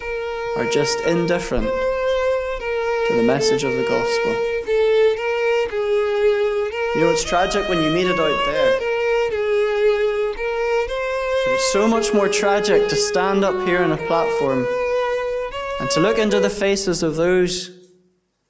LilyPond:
\new Staff \with { instrumentName = "violin" } { \time 4/4 \tempo 4 = 116 ais'2. c''4~ | c''4 ais'4. a'8 ais'4~ | ais'4 a'4 ais'4 gis'4~ | gis'4 ais'4 dis''4. cis''8~ |
cis''8 c''8 ais'4 gis'2 | ais'4 c''2 gis'4~ | gis'2 fis'4 ais'4 | b'2 cis''4. b'8 | }